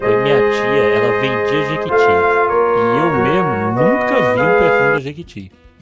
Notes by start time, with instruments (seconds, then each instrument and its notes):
0.00 tuba G#3, trombone G#4, horn C5, trumpet D#5
1.88 tuba A3, trombone F4, trumpet F5
2.48 tuba A#3, horn A#4, trumpet C#5
3.11 tuba F#3, trombone F#4
3.75 tuba B3, horn B4, trumpet D#5
4.36 tuba G#3, trombone G#4, trumpet F5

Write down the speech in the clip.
Pois minha tia, ela vendia Jequiti. E eu mesmo nunca vi um perfume da Jequiti.